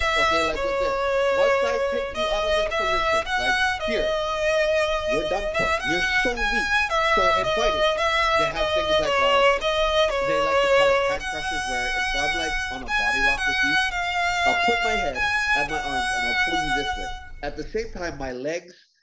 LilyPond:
\new Staff \with { instrumentName = "violin" } { \time 4/4 \tempo 4 = 111 e''4 cis''2. | dis''4 e''4 fis''4 dis''4~ | dis''2~ dis''16 e''8 fis''4 gis''16~ | gis''8. e''4 dis''4 e''4 dis''16~ |
dis''8. cis''4 dis''4 cis''4~ cis''16~ | cis''8. fis''2. gis''16~ | gis''8. fis''4 f''2~ f''16 | gis''4 fis''2. | }